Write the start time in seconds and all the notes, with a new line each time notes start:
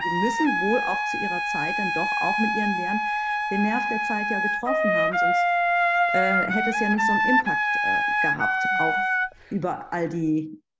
0.00 A#5
0.46 G#5
4.65 D#5
5.12 F5
6.49 F#5
6.72 G#5
6.97 A5
7.44 G#5
8.38 F#5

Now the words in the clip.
Die müssen wohl auch zu ihrer Zeit dann doch auch mit ihren Lehren den Nerv der Zeit ja getroffen haben, sonst äh, hätte es ja nicht so einen Impact äh, gehabt auf über all die